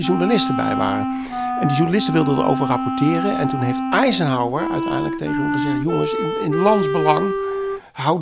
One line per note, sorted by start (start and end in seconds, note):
0.00 1.27 C4
1.27 1.92 B3
1.92 4.53 C4
4.54 5.20 E4
5.21 5.85 D4
5.85 6.48 A4
6.48 7.79 G4